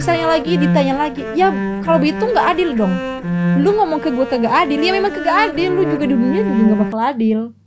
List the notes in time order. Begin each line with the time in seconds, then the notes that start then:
0.01 A#3
0.45 F3
0.92 A#3
1.19 A3
1.38 G3
1.86 F3
2.07 G3
2.29 A3
2.54 A#3
2.78 C4
3.22 F3
3.72 A#3
4.60 A3
5.08 D4
5.56 D3
6.00 G3